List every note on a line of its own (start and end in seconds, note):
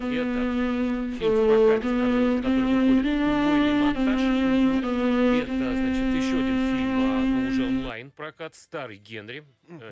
0.00 1.20 B3
1.20 1.81 A3
1.82 2.42 B3
2.43 3.04 C4
3.04 3.94 D4
3.94 4.82 C4
4.82 5.43 B3
5.47 7.90 C4